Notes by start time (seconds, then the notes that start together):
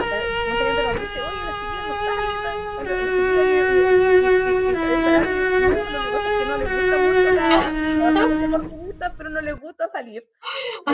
0.00 A#4
0.97 G#4
2.85 F#4
4.74 E4
5.24 F#4
5.72 G#4
6.66 F#4
7.36 E4
7.63 D#4